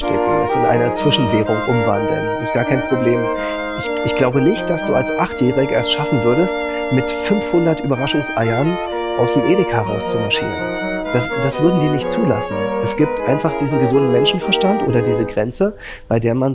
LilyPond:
<<
  \new Staff \with { instrumentName = "violin" } { \time 4/4 \tempo 4 = 125 ais'2 dis''4 f''4 | g''2. f''4~ | f''4 g''2 f''4~ | f''1~ |
f''8 g''4 f''8 dis''8 d''4.~ | d''8 dis''4 fis''4. f''4 | dis''4 cis''2 b'4 | ais'4 gis'4 ais'4 gis'4 | }
  \new Staff \with { instrumentName = "flute" } { \time 4/4 f'4 g'8 gis'8 ais'4 c''8 ais'8~ | ais'2 c''2 | ais'1~ | ais'1~ |
ais'4. a'4 ais'4.~ | ais'2. b'8 cis''8 | fis'4 gis'4 ais'4. gis'8~ | gis'8 g'8 gis'4 g'4 dis'4 | }
  \new Staff \with { instrumentName = "horn" } { \time 4/4 d'4 dis'2~ dis'8 d'8 | dis'1 | d'4 dis'2 d'4~ | d'1~ |
d'8 dis'8 d'16 dis'16 f'2~ f'8~ | f'8 ais4 dis'2 cis'8 | b2 ais4 b8 dis'8 | e'8 dis'16 cis'16 b16 ais16 gis8 ais4 b4 | }
  \new Staff \with { instrumentName = "bassoon" } { \time 4/4 ais4 dis8 f8 g4 gis8 ais8 | dis4 dis'8 d'8 c'8 ais8 gis4 | ais4 dis8 f8 g8 dis8 ais4~ | ais1~ |
ais8 dis'4 f'4 ais4.~ | ais8 fis8 f8 dis8 f8 fis8 gis8 ais8 | b4 f4 g4 gis4 | cis8 dis8 e4 dis4 gis,4 | }
>>